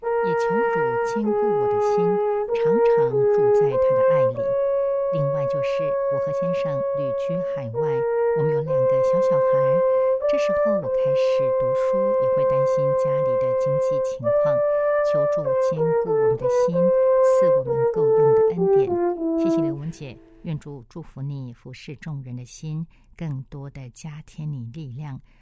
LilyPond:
\new Staff \with { instrumentName = "horn" } { \time 4/4 \tempo 4 = 97 ais'2 gis'2 | ais'4 gis'4 c''4 cis''4~ | cis''1~ | cis''8 ais'4. c''2~ |
c''8 d''4 c''2~ c''8~ | c''2. d''4~ | d''4 c''8 ais'8 a'8 b'8 c''4~ | c''8 ais'8 a'4 g'8 f'8 e'4 | }